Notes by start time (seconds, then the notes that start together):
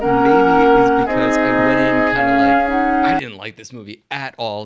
0.00 A#3 C#4 A#4 F#5
1.05 C4 D#4 G#4 D#5
2.13 C#4 F5
2.66 D#4 F#5